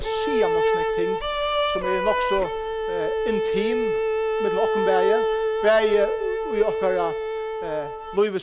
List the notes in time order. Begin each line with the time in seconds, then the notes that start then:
0.03 A4
1.20 D5
1.81 B4
2.43 A4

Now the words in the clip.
å si nok sånne ting som er nok så uh, intim med dere bæge, bæge og i dere eh Louis